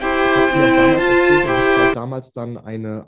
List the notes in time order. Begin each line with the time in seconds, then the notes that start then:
0.00 E4 G4 C5 G5
0.50 C4 E4
0.97 F4 A5
1.45 E4 G4 G5